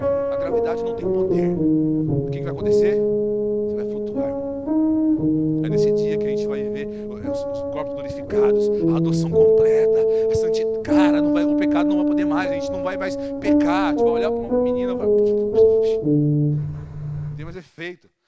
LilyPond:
\new Staff \with { instrumentName = "tuba" } { \time 4/4 \tempo 4 = 116 cis'4 ais4 fis8 f8 dis4 | cis4 gis2. | cis'4 dis'4 dis4 gis4~ | gis2 cis'2 |
gis4 e4 a2~ | a4 d'2. | cis'2 d'4 ais4 | b4 gis4 a4 d4 | }